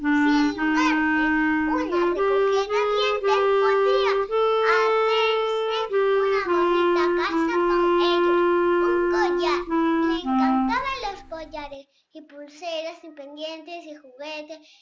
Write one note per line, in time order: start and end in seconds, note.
0.00 0.54 D4
0.55 1.88 D#4
1.88 2.15 F4
2.15 2.66 G4
2.66 3.19 G#4
3.20 4.28 G4
4.28 5.89 A4
5.89 6.43 G4
6.45 7.25 F4
7.28 7.50 E4
7.50 9.64 F4
9.66 10.20 E4
10.21 10.75 C4